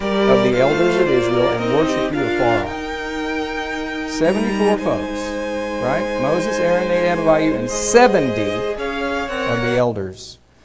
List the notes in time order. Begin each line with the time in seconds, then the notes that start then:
0.00 G3 G4 A#4 D5
0.52 A3 F4 C5 F5
1.05 A#3 D5
1.31 A#4
1.58 C4 D#4 D#5
1.86 G4
2.12 D4 F4 A#4 F5
2.65 D#4 G5
4.23 G3 A#5
4.77 G#3 C5 G#5
7.69 G#4 D#5
8.77 C#4 C#5 F5
9.27 C4 A#4 F#5
9.58 A#3